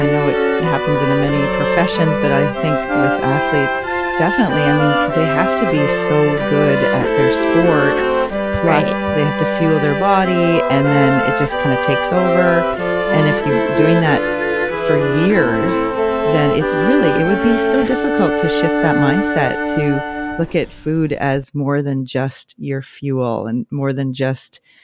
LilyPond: <<
  \new Staff \with { instrumentName = "clarinet" } { \time 4/4 \tempo 4 = 94 d''1 | e''8 f''8 g''4 a''4 g''8 f''8 | e''4 d''2 c''4~ | c''4 d''2. |
e''4 f''4 g''4 e''4 | d''4 c''4 b'2 | a'4 e''4 g''2 | fis''1 | }
  \new Staff \with { instrumentName = "violin" } { \time 4/4 a'4 b'4 c''4 b'4 | c''2. d''4 | c''2 b'4 a'8 g'8 | fis'4 b'2. |
c''2 d''4 c''8 b'8 | a'2. gis'4 | e'4 a'4 g'4 a'4~ | a'1 | }
  \new Staff \with { instrumentName = "cello" } { \time 4/4 fis'4. g'8 a'4. g'8~ | g'2 f'4 d'4 | g'4 a'4 g'8 f'8 e'4 | d'8 c'8 g'2.~ |
g'4 a'4 g'2 | f'4 e'4 f'4 e'8 d'8 | c'2 d'4 a4 | d'1 | }
  \new Staff \with { instrumentName = "bassoon" } { \time 4/4 d'8 cis'8 b4 fis4 g4 | c'8 d'8 e'4 f'4 b4 | c'4 f4 g4 a4~ | a4 g2. |
c'8 b8 a4 b4 c'4 | f8 g8 a4 d4 e4 | a,4 a4 b4 cis'4 | d'1 | }
>>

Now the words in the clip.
I know it happens in many professions, but I think with athletes, definitely. I mean, because they have to be so good at their sport, plus they have to fuel their body, and then it just kind of takes over. And if you're Mhm. doing that for years, then it's really, it would be so difficult to shift that mindset to look at food as more than just your fuel and more than just